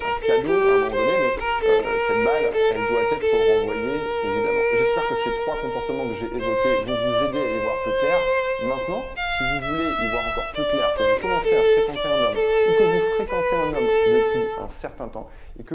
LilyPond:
\new Staff \with { instrumentName = "violin" } { \time 4/4 \tempo 4 = 131 ais'8 a'8 g'4 c''4 ais'8 a'8 | ais'4. a'8 ais'4 a'4 | ais'1~ | ais'2 c''4 d''4 |
c''1 | f''4 e''2 d''4 | c''8 ais'8 a'4 d''4 a'4~ | a'4 b'4 a'2 | }